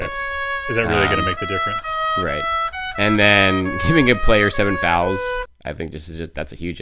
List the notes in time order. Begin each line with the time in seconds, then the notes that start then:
0.00 C#5
0.92 D#5
1.36 E5
1.83 D#5
2.25 E5
2.72 F#5
2.94 E5
3.20 D#5
3.64 C#5
4.11 D#5
4.52 C#5
5.00 B4